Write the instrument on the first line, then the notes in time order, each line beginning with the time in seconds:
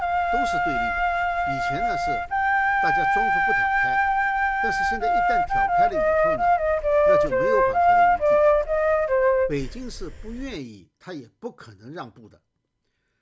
flute
0.00 F5
2.29 G5
5.00 F5
5.49 G5
5.67 F5
5.91 D#5
6.37 F5
6.58 D#5
6.82 D5
7.30 C5
7.73 F5
8.19 D5
8.66 D#5
9.07 C5